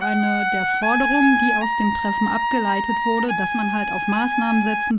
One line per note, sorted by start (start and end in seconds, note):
0.00 0.82 F#5
0.82 1.61 G#5
1.61 3.26 A#5
3.28 4.91 G#5